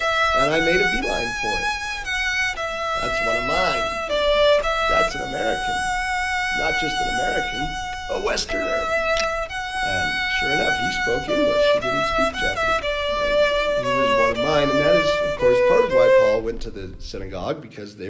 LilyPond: \new Staff \with { instrumentName = "violin" } { \time 4/4 \tempo 4 = 117 e''4 fis''4 gis''2 | fis''4 e''2. | d''4 e''4 fis''2~ | fis''1~ |
fis''8 e''2 fis''4.~ | fis''2 d''4 e''4 | fis''8 e''8 d''2 cis''4 | d''2 b'4 c''4 | }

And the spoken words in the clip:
and I made a beeline for him. That's one of mine. That's an American. Not just an American, a Westerner. And sure enough, he spoke English. He didn't speak Japanese. And he was one of mine. And that is, of course, part of why Paul went to the synagogue, because they